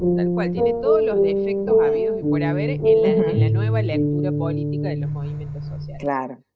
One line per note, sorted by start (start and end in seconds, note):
0.00 0.56 F3
0.57 0.83 A#3
0.83 1.11 A3
1.11 1.66 G3
1.66 2.21 A3
2.21 2.77 D3
2.82 3.35 A3
3.35 3.90 A2
3.90 5.02 D3